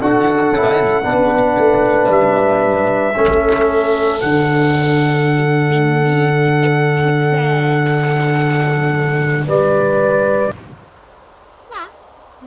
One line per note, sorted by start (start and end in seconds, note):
0.00 0.51 D4
0.00 0.53 F#4
0.00 1.04 A4
0.00 2.11 F#5
0.51 1.03 C#4
0.51 1.02 E4
1.02 1.56 B3
1.02 3.13 D4
1.02 3.14 B4
1.57 2.08 A3
2.08 3.13 G3
2.08 4.20 E5
3.14 4.22 A3
3.14 4.20 C#4
3.14 9.46 A4
4.20 9.46 D3
4.20 10.51 D4
4.20 9.46 F#5
9.46 10.52 G3
9.46 10.52 B4
9.46 10.52 D5